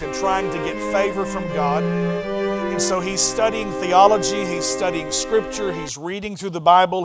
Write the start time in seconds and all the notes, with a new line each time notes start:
0.00 C4 D#4 G4 C5
0.37 A#3
0.71 G#3 C5
1.12 G3
1.47 F3 G#4 D5
2.21 G3 G4 B4
2.59 F4
2.94 C3 D#4 G4 C5
5.19 C4
5.51 A4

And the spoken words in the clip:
and trying to get favor from God. And so he's studying theology, he's studying scripture, he's reading through the Bible.